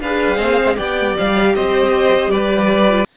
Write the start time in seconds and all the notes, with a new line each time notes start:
0.00 D4 G#4 B4 F5
0.37 C4 C5
0.76 B3 G4 D5 G5
1.17 G3 F5
1.55 C4 C5 D#5
2.30 G3 B4 D5
2.88 F4